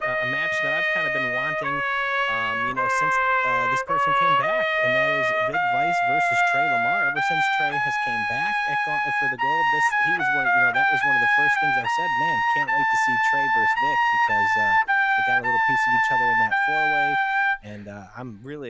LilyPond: \new Staff \with { instrumentName = "trumpet" } { \time 4/4 \tempo 4 = 109 dis''2. cis''4~ | cis''4 c''2 cis''4 | dis''2 f''2~ | f''4 g''4 gis''2~ |
gis''4 ais''4 gis''8 fis''8 f''8 g''8 | gis''4 g''8 ais''4. a''4~ | a''4 ais''4 a''4 g''4 | a''2 g''2 | }